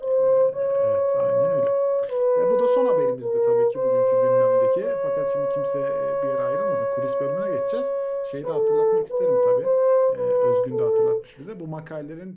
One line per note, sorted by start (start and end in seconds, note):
0.00 0.53 C5
0.53 2.09 C#5
2.09 3.16 B4
3.21 3.74 A#4
3.74 4.81 C5
4.81 8.43 C#5
8.43 8.53 B4
8.53 9.06 A4
9.09 9.63 B4
9.63 10.16 C5
10.16 10.69 B4
10.70 11.24 A4